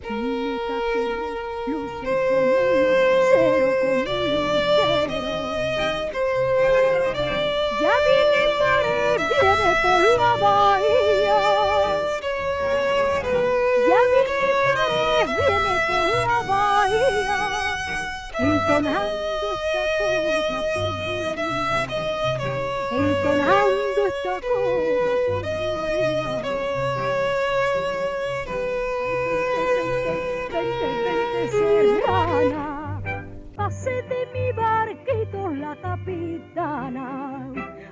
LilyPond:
\new Staff \with { instrumentName = "violin" } { \time 4/4 \tempo 4 = 59 ais'2 c''2 | d''4 dis''4 c''4 d''4~ | d''4 e''4 d''2 | cis''4 b'4 cis''8 dis''8 e''4 |
fis''2 e''8 dis''4.~ | dis''4 e''8 dis''8 cis''2 | b'4 dis''4 cis''2 | b'2 ais'4 gis'8 ais'16 b'16 | }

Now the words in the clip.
Peineta que luce como un lucero, como un lucero. Ya viene mare, viene por la bahía. Ya viene mare, viene por la bahía. Entonando esta copla por bulería. Entonando esta copla por bulería. Ay, vente, vente, vente, vente, serrana pase de mi barquito la capitana.